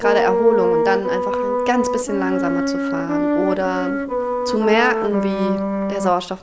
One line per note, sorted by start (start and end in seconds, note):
0.00 1.01 A#3
1.01 2.03 B3
2.06 3.06 C#4
3.06 3.57 D4
3.58 4.07 C#4
4.07 4.58 B3
4.59 5.09 A3
5.10 6.12 G3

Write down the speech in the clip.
gerade Erholung und dann einfach ein ganz bisschen langsamer zu fahren oder zu merken, wie der Sauerstoff